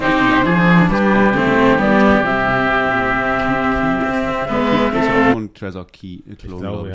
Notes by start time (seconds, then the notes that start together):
0.00 C4 D#4 G4 C5
0.43 F3 D4 G#4
0.89 G3 G4 B4
1.34 A3 C4 C5
1.78 G3 B3 D5
2.20 C3 C4 E5
4.04 C4
4.47 G#3 B3 B4
4.91 A3 C4 A4
5.14 F5